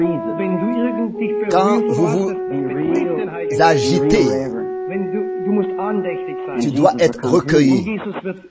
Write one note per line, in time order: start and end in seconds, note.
0.00 1.11 E4
1.13 2.19 G#4
2.19 3.30 F#4
3.32 4.42 G#4
4.42 6.64 F#4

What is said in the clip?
Quand vous vous agitez? Tu dois être recueilli.